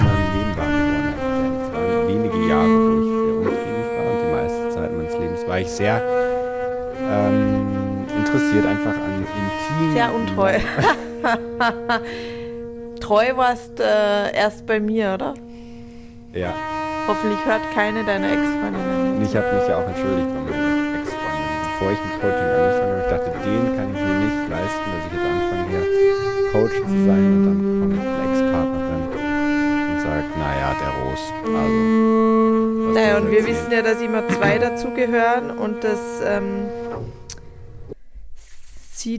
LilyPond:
\new Staff \with { instrumentName = "double bass" } { \time 4/4 \tempo 4 = 52 dis'8 d'8 c'8 ais8 a4 ais4~ | ais4 b4 c'4 d'4 | dis'4 ais2.~ | ais2~ ais16 dis'4. d'16~ |
d'16 c'8 b8 c'8 d'8 dis'4 b8.~ | b16 c'8 d'8 dis'8 f'8 g'4 g8.~ | g16 c'4 d'4 dis'4 a8.~ | a4 ais2. | }